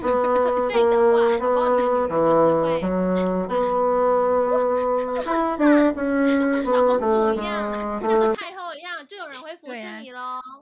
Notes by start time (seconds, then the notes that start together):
0.02 B3
0.72 A#3
1.39 B3
2.09 E3
2.81 F#3
3.48 B3
5.25 E4
5.58 D4
5.95 C#4
6.64 B3
7.00 A3
7.35 G#3
8.01 A3